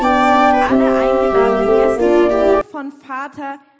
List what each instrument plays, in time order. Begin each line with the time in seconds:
0.00 tuba B3, horn D4, viola D5, flute G5
0.51 viola B4
0.68 tuba C4, horn C4, viola G4, flute E5
1.31 tuba G3, horn A#3
1.64 tuba A3, horn C4
1.96 tuba A#3, horn D4, viola F4, flute D5
2.29 horn E4, viola G4